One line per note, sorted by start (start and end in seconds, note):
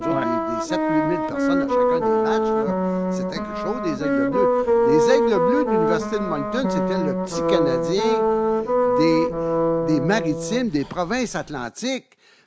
0.00 0.67 E4
0.68 1.32 D#4
1.32 1.65 C#4
1.67 1.99 B3
1.99 2.65 A3
2.65 3.32 F#3
3.34 3.98 G#3
3.98 4.30 C#4
4.30 4.64 B3
4.65 5.32 A#3
5.32 5.64 B3
5.64 5.98 A3
5.99 6.62 G#3
6.62 7.28 F#3
7.30 7.96 E3
7.96 8.62 A3
8.65 9.29 B3
9.29 10.63 E3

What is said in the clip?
Nous autres, Ouais. des, des 7-8 000 personnes à chacun des matchs, là. C'était quelque chose, des Aigles Bleus. Les Aigles Bleus de l'Université de Moncton, c'était le petit Canadien des, des maritimes, des provinces atlantiques.